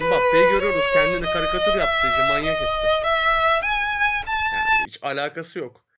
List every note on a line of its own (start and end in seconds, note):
0.00 0.59 B4
0.59 1.20 C#5
1.23 1.79 D#5
1.79 2.40 E5
2.43 3.03 D#5
3.03 3.62 E5
3.62 4.22 G#5
4.26 4.85 A5